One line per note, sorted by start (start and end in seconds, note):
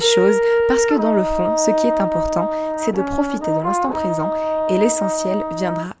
0.00 0.96 A#4
0.96 2.93 D#4
2.94 3.40 C#4
3.40 3.63 D#4
3.63 3.88 F4
3.92 5.87 D#4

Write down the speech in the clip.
choses, parce que dans le fond, ce qui est important, c'est de profiter de l'instant présent et l'essentiel viendra